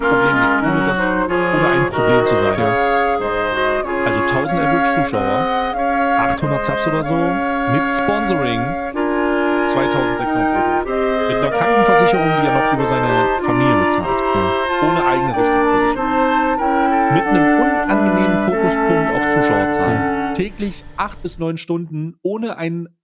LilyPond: <<
  \new Staff \with { instrumentName = "flute" } { \time 4/4 \tempo 4 = 94 ais'4. c''8 cis''4 dis''4 | f''4 dis''4 cis''4 f''4 | fis''4 f''4 dis''4 f''4~ | f''2 gis''2 |
g''4 dis''4 f''4 g''4 | a''4 ais''2 a''4 | g''8 a''16 ais''16 a''4 g''4 fis''4 | e''2 fis''2 | }
  \new Staff \with { instrumentName = "oboe" } { \time 4/4 f'4 fis'4 gis'4 ais'8 c''8 | cis''4 c''4 gis'4 cis''4 | dis''4 cis''4 c''4 cis''4~ | cis''2 ais'2~ |
ais'4 c''4 d''4 dis''8 d''8 | c''4 d''4 c''2 | d''4 c''4 ais'8 a'4. | b'4 a'2. | }
  \new Staff \with { instrumentName = "clarinet" } { \time 4/4 cis'4. dis'8 f'4 fis'4 | gis'4. fis'8 f'4 gis'4~ | gis'1~ | gis'2 f'2 |
dis'8 f'8 g'8 gis'8 ais'2 | a'8 g'8 f'4 g'4 f'4 | d'4 dis'4 e'4 d'4~ | d'4 cis'4 d'4 cis'4 | }
  \new Staff \with { instrumentName = "bassoon" } { \time 4/4 ais8 gis8 fis4 f4 dis4 | cis4 gis,4 cis4 cis'4 | c'4 cis'4 gis4 cis'4~ | cis'2 d'2 |
dis'4 c'4 ais4 dis'4~ | dis'4 d'4 e'4 f'4 | ais4 c'4 cis'4 d'4 | g4 a4 d2 | }
>>